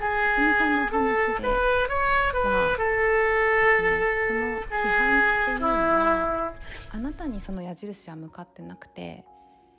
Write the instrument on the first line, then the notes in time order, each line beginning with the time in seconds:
oboe
0.00 G#4
0.91 A4
1.42 B4
1.88 C#5
2.33 B4
2.77 A4
4.70 G#4
5.60 E4